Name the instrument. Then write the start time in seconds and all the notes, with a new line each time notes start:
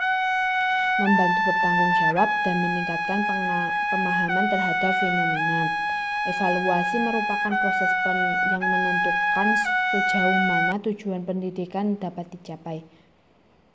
trumpet
0.00 F#5
1.05 A5
2.15 G#5
4.28 F#5
5.35 G#5
7.50 F#5
8.60 G#5
9.65 F#5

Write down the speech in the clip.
Membantu bertanggung jawab dan meningkatkan pemahaman terhadap fenomena. Evaluasi merupakan proses pen yang menentukan sejauh mana tujuan pendidikan dapat dicapai.